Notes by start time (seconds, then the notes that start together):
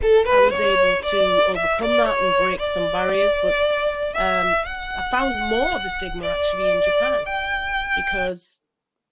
0.02 A4
0.25 B4
0.50 C#5
1.02 D5
1.54 E5
1.82 D5
2.05 C#5
2.58 D5
4.13 E5
4.64 F#5
6.22 D5
7.25 G5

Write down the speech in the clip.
I was able to overcome that and break some barriers. But um, I found more of a stigma actually in Japan because